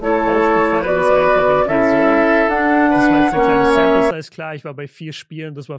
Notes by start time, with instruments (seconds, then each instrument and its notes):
0.00 bassoon A3, clarinet E4, oboe A4, flute C#5
0.82 bassoon B3, clarinet F#4, oboe B4, flute D5
1.64 bassoon C#4, clarinet E4, oboe A4, flute E5
2.48 bassoon D4, clarinet D4, flute F#5
2.90 oboe B4
3.31 bassoon A#3, clarinet C#4, oboe C#5
3.73 flute E5